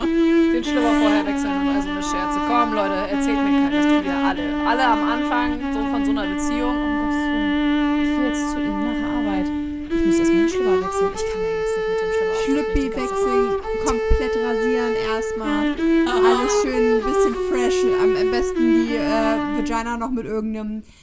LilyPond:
\new Staff \with { instrumentName = "viola" } { \time 4/4 \tempo 4 = 97 e'4 d'4 cis'4 d'4~ | d'4 cis'4 d'8 cis'8 d'4~ | d'4 cis'4 d'2~ | d'1 |
e'4 fis'8 g'8 a'2~ | a'4 g'4 a'2~ | a'4 d'8 e'8 fis'8 gis'8 a'8 g'8 | fis'2 e'8 d'4. | }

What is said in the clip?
Den Schlüpper vorher wechseln und also eine Scherze. Komm, Leute, erzählt mir keinen. Das tut ihr alle. Alle am Anfang so von so einer Beziehung. Oh, um Gottes Willen. Ich gehe jetzt zu ihm nach der Arbeit. Ich muss erst meinen Schlüpper wechseln. Ich kann da jetzt nicht mit dem Schlüpper auftreten, nicht Schlüppi wechseln, komplett rasieren erstmal. Alles schön ein bisschen fresh. Am am besten die äh, Vagina noch mit irgendeinem